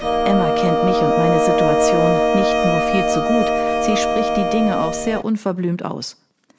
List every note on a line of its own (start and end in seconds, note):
0.00 5.22 D#3
0.00 5.22 A#3
0.00 5.22 G4
0.00 5.22 D#5